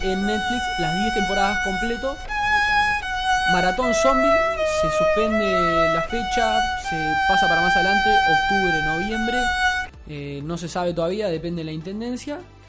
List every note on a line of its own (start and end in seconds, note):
0.00 2.27 F#5
2.28 3.02 G#5
3.02 3.78 F#5
3.82 4.56 E5
4.56 5.30 D#5
5.30 6.06 E5
6.09 6.84 F#5
6.84 9.10 G5
9.10 9.86 F#5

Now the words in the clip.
en Netflix, las 10 temporadas completo. Maratón Zombie, se suspende la fecha, se pasa para más adelante, octubre, noviembre. Eh, no se sabe todavía, depende de la intendencia.